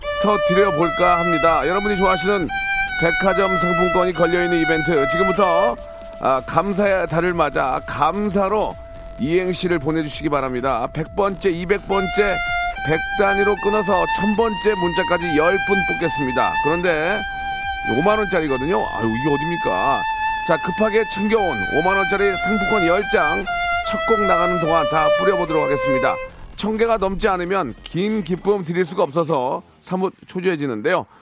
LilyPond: \new Staff \with { instrumentName = "violin" } { \time 4/4 \tempo 4 = 73 d''4 e''4 fis''4 g''8 fis''8 | e''4 fis''4 e''8 d''8 e''4~ | e''1~ | e''2~ e''8 f''4 g''8~ |
g''8 a''4 ais''4 g''4 a''8~ | a''8 g''2 a''4.~ | a''2 g''4 f''4 | g''8 f''8 e''4 d''4 c''4 | }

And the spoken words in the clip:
더 드려 볼까 합니다. 여러분이 좋아하시는 백화점 상품권이 걸려있는 이벤트 지금부터 아, 감사의 달을 맞아 감사로 이행시를 보내주시기 바랍니다. 100번째, 200번째, 100단위로 끊어서 1000번째 문자까지 10분 뽑겠습니다. 그런데 5만 원짜리거든요. 아유 이게 어딥니까? 자 급하게 챙겨온 5만 원짜리 상품권 10장 첫 곡 나가는 동안 다 뿌려보도록 하겠습니다. 천 개가 넘지 않으면 긴 기쁨 드릴 수가 없어서 사뭇 초조해지는데요.